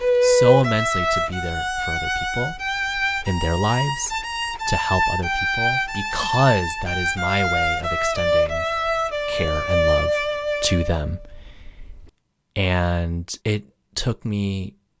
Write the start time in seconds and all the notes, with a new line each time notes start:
0.00 B4
0.63 E5
1.32 F#5
2.59 G5
3.25 A#5
4.09 A5
4.23 A#5
4.59 A5
5.22 G5
5.88 A5
6.86 G5
7.17 F5
7.83 E5
8.16 D5
8.48 E5
9.11 D5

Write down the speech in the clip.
so immensely to be there for other people in their lives, to help other people because that is my way of extending care and love to them. And it took me